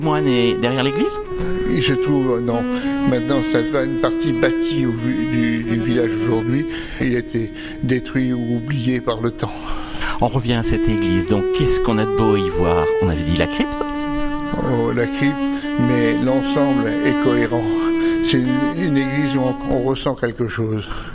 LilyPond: \new Staff \with { instrumentName = "viola" } { \time 4/4 \tempo 4 = 96 fis'4 gis'4 fis'2 | b8 cis'8 dis'4 e'2 | dis'4 e'2 dis'4~ | dis'1~ |
dis'4 e'4 fis'4 g'4 | a'4 d'2. | cis'4 d'4 cis'4 d'4 | e'4. d'8 cis'2 | }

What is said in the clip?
moines est derrière l'église? Il se trouve, non. Maintenant, c'est une partie bâtie au, du, du village aujourd'hui. Il a été détruit ou oublié par le temps. On revient à cette église. Donc, qu'est-ce qu'on a de beau à y voir? On avait dit la crypte Oh, la crypte, mais l'ensemble est cohérent. C'est une, une, église où on, on, ressent quelque chose.